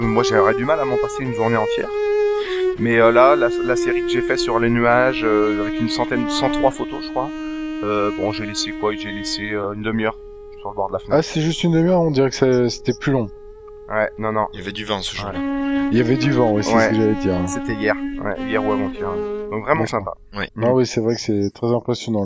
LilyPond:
\new Staff \with { instrumentName = "viola" } { \time 4/4 \tempo 4 = 98 g'4 gis'4 ais'4 gis'4 | fis'8 f'2.~ f'8 | dis'2 d'4 dis'4~ | dis'1 |
gis'1~ | gis'1~ | gis'4 cis'4 dis'4 cis'4~ | cis'2 c'4 gis4 | }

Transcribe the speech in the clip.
Moi, j'aurais du mal à m'en passer une journée entière. Mais euh, là, la, la série que j'ai fait sur les nuages, euh, avec une centaine, 103 photos, je crois, euh, bon, j'ai laissé quoi? J'ai laissé euh, une demi-heure sur le bord de la fenêtre. Ah, c'est juste une demi-heure, on dirait que c'était plus long. Ouais, non, non. Il y avait du vent ce jour-là. Il y avait du vent aussi, Ouais. c'est ce que j'allais dire. C'était hier, ouais, hier ou avant-hier. ouais. Donc vraiment sympa. Non, oui, c'est vrai que c'est très impressionnant.